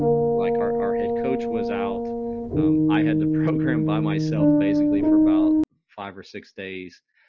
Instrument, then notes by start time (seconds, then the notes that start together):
tuba
0.00 A#3
2.53 D#3
4.38 D4
5.02 D#4